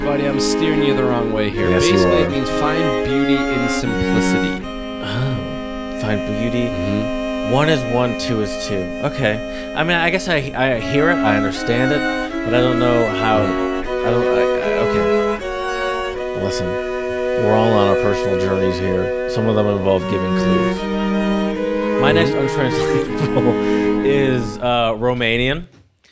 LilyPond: <<
  \new Staff \with { instrumentName = "violin" } { \time 4/4 \tempo 4 = 78 gis'2 cis''4 dis''4 | f''4 fis''4 dis''2~ | dis''1~ | dis''2 e''4 fis''4 |
e''2 dis''4 e''4 | fis''4 dis''2.~ | dis''2 cis''4 dis''4 | b'4 ais'4 gis'2 | }
  \new Staff \with { instrumentName = "violin" } { \time 4/4 dis'2 ais'4 gis'4~ | gis'4 ais'4 gis'2~ | gis'1~ | gis'1~ |
gis'4 fis'4 b'2 | cis''4 b'2.~ | b'2 ais'2~ | ais'8 gis'4 g'8 dis'2 | }
  \new Staff \with { instrumentName = "viola" } { \time 4/4 c'2 f'4 dis'4 | cis'8 c'8 cis'4 c'2~ | c'1~ | c'2 cis'4 dis'4 |
e'4 cis'4 fis'4 gis'4 | fis'1~ | fis'2~ fis'8 f'8 dis'4~ | dis'4.~ dis'16 cis'16 b2 | }
  \new Staff \with { instrumentName = "cello" } { \time 4/4 gis2 ais4 c'4 | cis'4 fis4 gis2~ | gis1~ | gis2 cis'4 c'4 |
cis'4 ais4 b4 gis4 | ais4 b2.~ | b2 fis4 g4 | gis4 dis4 gis,2 | }
>>